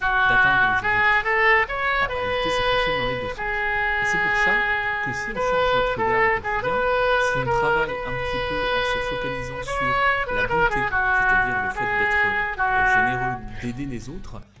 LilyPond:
\new Staff \with { instrumentName = "oboe" } { \time 4/4 \tempo 4 = 143 fis'2 gis'4 a'4 | cis''4 b'2. | gis'1~ | gis'8. b'4. a'4 gis'8 b'16~ |
b'4.~ b'16 ais'4 b'4~ b'16~ | b'2. cis''4~ | cis''8 b'8 ais'8 gis'8 fis'2 | gis'2 fis'2 | }